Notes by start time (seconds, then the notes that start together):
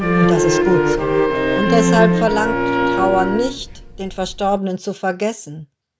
0.00 F3 F4 A4 D5
0.33 D#3 C5
0.64 D3 A#4
0.97 D#3 G4 C5
1.29 C3 D#4
1.61 F3 C4 A4
1.97 F4
2.10 D#4
2.25 A#2 C#4 F4 A#4